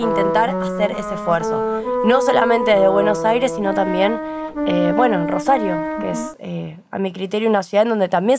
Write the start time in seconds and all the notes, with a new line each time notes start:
0.00 E3
0.44 F#3
0.91 G#3
1.38 A3
1.82 B3
2.72 E3
3.62 D#4
4.54 D4
5.45 D#4